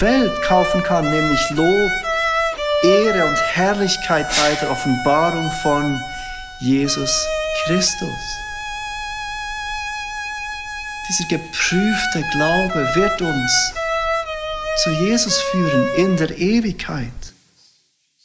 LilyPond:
\new Staff \with { instrumentName = "violin" } { \time 4/4 \tempo 4 = 118 d''2 e''4 fis''4 | e''4 d''4 e''4 fis''4~ | fis''1~ | fis''4. dis''2 gis''8~ |
gis''1~ | gis''2. fis''4 | gis''4 e''4 fis''4 e''4 | dis''2 cis''2 | }